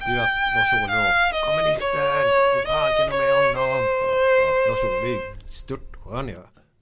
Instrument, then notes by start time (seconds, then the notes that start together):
violin
0.00 G5
0.88 F5
1.31 D#5
1.80 C#5
2.65 D#5
3.11 C#5
3.55 C5